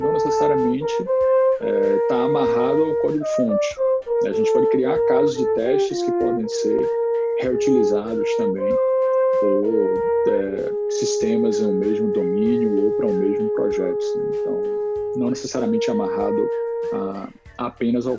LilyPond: \new Staff \with { instrumentName = "horn" } { \time 4/4 \tempo 4 = 112 a'4. ais'8 c''4 ais'4~ | ais'2 dis''8 d''8 c''8 ais'8 | a'4 ais'4 a'8 g'8 f'4 | ais'2 gis'4 ais'4 |
c''2 ais'4. gis'8~ | gis'1~ | gis'1~ | gis'4 ais'2. | }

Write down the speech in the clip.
não necessariamente está é, tá amarrado ao código-fonte. A gente pode criar casos de testes que podem ser reutilizados também por é, sistemas em um mesmo domínio ou para um mesmo projeto. Né? Então, não necessariamente amarrado a, apenas ao